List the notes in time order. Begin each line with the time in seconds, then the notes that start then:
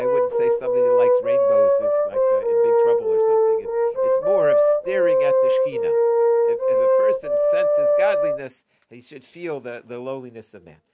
0.00 B4
0.31 A#4
0.63 B4
1.22 C#5
1.81 D5
2.12 C5
2.42 A#4
3.02 A4
3.64 A#4
3.95 C5
4.22 D5
4.84 C5
5.72 A#4
6.59 C5
7.22 D5